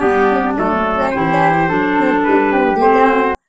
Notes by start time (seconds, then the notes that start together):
0.00 G3 B3 D4 G4
0.56 F#3 A3 A4
1.10 E3 E4 G4 C5
1.67 F#3 D4 A4
2.23 G3 B4
2.52 G4
2.78 A3 C4 C5
3.08 F#4